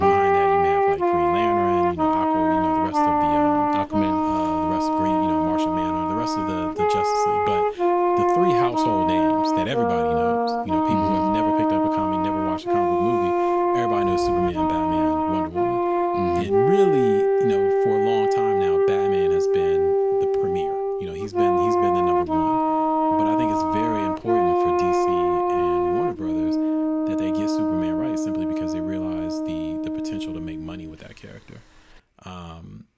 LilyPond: \new Staff \with { instrumentName = "saxophone" } { \time 4/4 \tempo 4 = 62 g'4 f'4 dis'4 d'4 | dis'2. gis'4 | f'4 dis'4 ais4 dis'4~ | dis'4 f'2 dis'4 |
f'4 g'2.~ | g'2 f'4 dis'4~ | dis'4 f'2 dis'4~ | dis'1 | }